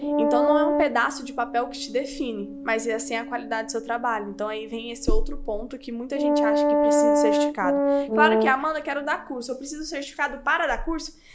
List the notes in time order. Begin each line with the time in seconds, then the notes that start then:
0.00 D4
0.92 C#4
6.13 D4
7.61 C#4
8.08 A3